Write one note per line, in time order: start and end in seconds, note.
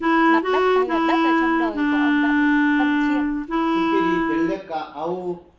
0.00 0.42 E4
0.42 0.85 F#4
0.86 1.72 E4
1.73 3.45 D4
3.48 4.56 E4